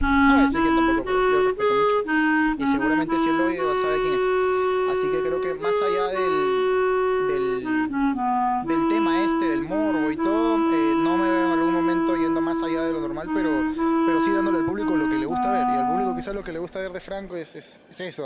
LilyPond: \new Staff \with { instrumentName = "clarinet" } { \time 4/4 \tempo 4 = 118 cis'4 e'4 fis'4 gis'4 | dis'4 cis'8 dis'8 e'4 fis'4~ | fis'2. gis'4 | fis'2. dis'8 cis'8 |
b4 e'2 dis'4 | e'1~ | e'2 dis'4 e'4~ | e'4 dis'4 b2 | }